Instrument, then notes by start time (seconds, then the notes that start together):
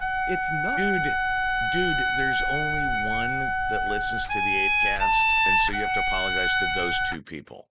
oboe
0.00 F#5
4.29 G#5
4.99 A5
5.72 F#5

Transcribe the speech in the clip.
it's nuts. dude, dude, there's only one that listens to the Ape Cast, And so you have to apologize to those two people.